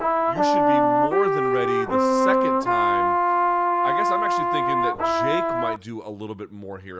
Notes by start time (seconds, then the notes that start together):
0.00 E4
0.36 D4
1.10 G4
1.90 C4
2.65 F4
4.99 E4